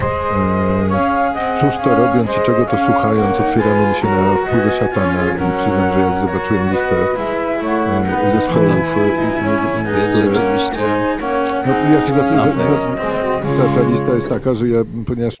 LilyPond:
<<
  \new Staff \with { instrumentName = "flute" } { \time 4/4 \tempo 4 = 134 dis''2 f''4 fis''4 | f''4 dis''4 f''4 fis''4 | gis''4 ais''4 gis''2 | fis''2 cis''4 dis''4 |
e''4 fis''2 gis''4~ | gis''2. fis''4 | gis''4 fis''2 f''4 | dis''2 cis''2 | }
  \new Staff \with { instrumentName = "saxophone" } { \time 4/4 c''2 cis''4 dis''4 | cis''4 c''4 cis''2 | b'4 ais'4 dis''4 cis''8 gis'8 | ais'2. b'4~ |
b'4 cis''4 b'2~ | b'4 cis''4 gis'4 ais'4 | c''4 cis''4 gis'2 | ais'4 gis'8 fis'8 f'2 | }
  \new Staff \with { instrumentName = "cello" } { \time 4/4 gis'1~ | gis'2. cis'8 dis'8 | f'4 fis'2 f'4 | cis'2 fis'2 |
e'2 dis'4 e'4~ | e'2 dis'4 cis'4 | dis'4 cis'4 dis'4 cis'4~ | cis'4 c'4 gis2 | }
  \new Staff \with { instrumentName = "double bass" } { \time 4/4 gis2 cis'4 c'4 | cis'4 gis4 cis'4 ais4 | gis4 fis4 b4 cis'4 | fis2. b4 |
gis4 a4 b4 e4 | e'8 dis'8 cis'4 b4 ais4 | gis4 ais4 c'4 cis'4 | fis4 gis4 cis2 | }
>>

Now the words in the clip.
e, cóż to robiąc i czego to słuchając, otwieramy się na wpływy szatana i przyznam, że jak zobaczyłem listę e, zespołów, no jest które... rzeczywiście No, ja się zas- no, listę, tak. ta, ta lista jest taka, że ja, ponieważ